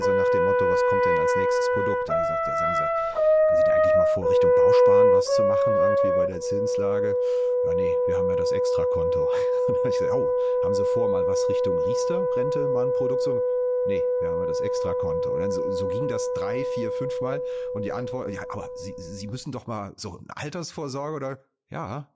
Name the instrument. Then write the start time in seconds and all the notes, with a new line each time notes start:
horn
0.00 B4
2.08 E5
3.15 D#5
4.21 B4
5.25 C#5
6.32 B4